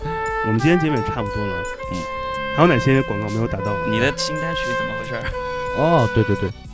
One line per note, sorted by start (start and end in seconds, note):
0.00 0.59 A4
0.59 0.87 G4
0.87 1.17 A4
1.17 1.76 B4
1.77 3.56 C5
3.57 4.16 B4
4.16 5.32 C5
5.32 6.50 B4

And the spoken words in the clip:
我们今天节目也差不多了。嗯，还有哪些广告没有打到？你的新单曲怎么回事？哦，对对对，